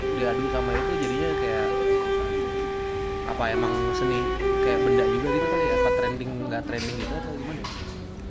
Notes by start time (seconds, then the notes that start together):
0.00 G4
3.51 F#4
4.40 G4
5.25 B4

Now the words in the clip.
diadu sama itu jadinya kayak apa emang seni kayak benda juga gitu kali ya apa trending nggak trending gitu atau gimana ya?